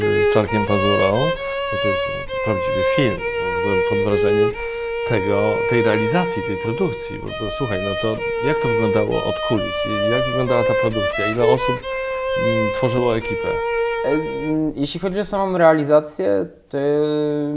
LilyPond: \new Staff \with { instrumentName = "violin" } { \time 4/4 \tempo 4 = 132 gis'4 ais'8 cis''4 c''8 cis''4~ | cis''4 c''2 ais'4~ | ais'4 gis'4 ais'2~ | ais'1 |
dis''2 ais'2 | dis''4 d''2 c''4 | d''8 e''8 a'8 b'8 c''2~ | c''4 ais'2. | }